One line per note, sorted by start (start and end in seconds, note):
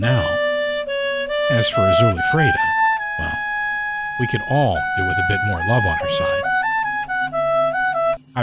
0.01 0.86 D5
0.86 1.27 C#5
1.27 1.70 D5
1.72 2.14 E5
2.16 2.36 F#5
2.36 2.56 G5
2.56 2.98 A5
2.98 4.69 G#5
4.73 5.58 F#5
5.58 6.01 G#5
6.01 6.43 C#5
6.43 6.62 F#5
6.62 6.83 A5
6.83 7.05 G#5
7.07 7.29 F#5
7.31 7.72 E5
7.72 7.93 F#5
7.93 8.15 E5